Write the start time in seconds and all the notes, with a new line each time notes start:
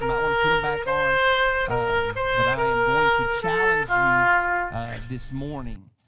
0.00 A#4
0.85 C5
1.69 A#4
2.15 C5
2.57 A#4
3.42 A4
3.88 F4